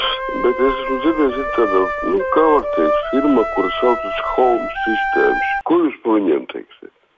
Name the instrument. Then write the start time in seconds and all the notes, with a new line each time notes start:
flute
0.00 C5
1.28 D5
2.18 C5
2.62 D5
3.02 E5
4.74 G5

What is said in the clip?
bet es esmu dzirdējis, ir tāda, nu, kā var teikt, firma, kuras saucas Home Systems. Ko jūs par viņiem teiksiet?